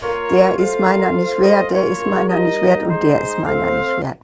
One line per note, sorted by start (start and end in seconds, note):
0.01 0.57 A#3
0.01 2.31 F4
0.01 0.59 A#4
0.01 0.58 C#5
0.57 1.72 A3
0.57 0.84 C5
0.57 1.43 F5
0.84 1.13 A#4
1.15 1.72 C5
1.43 1.71 D#5
1.72 2.01 A#3
1.72 2.89 A#4
1.72 2.28 C#5
2.05 2.29 G#3
2.28 2.87 G3
2.28 3.46 D#4
2.28 2.86 D#5
2.88 3.44 G#3
2.88 3.46 G#4
2.88 3.45 C5
3.44 4.01 A3
3.44 4.02 C4
3.44 4.02 C5
3.44 4.02 F5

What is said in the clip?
der ist meiner nicht wert, der ist meiner nicht wert und der ist meiner nicht wert.